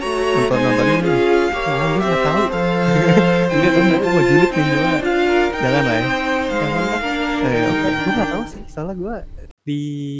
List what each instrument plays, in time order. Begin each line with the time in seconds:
0.00 cello A3, viola F#4, violin C#5 A#5
0.51 cello G#3, viola D#4, violin C5 G#5
0.99 cello C#4, viola F4, violin G#4
1.05 violin F5
1.52 cello A#3, viola G4, violin C#5
1.99 cello C4, violin C5 E5
2.50 cello F3, viola A4, violin F5
3.49 cello C4, viola E4, violin G5
4.02 viola F4, cello F4, violin A5
4.50 cello C4, viola D#4, violin G5
5.00 cello D4, viola F4, violin F5
5.26 violin A#4
5.51 viola D#4, cello D#4, violin G5
5.99 cello C4, violin C5
6.49 cello G#3, violin F5
7.00 cello A#3, viola D4, violin A#4
7.51 cello D#3, viola D#4, violin G5
7.97 viola D4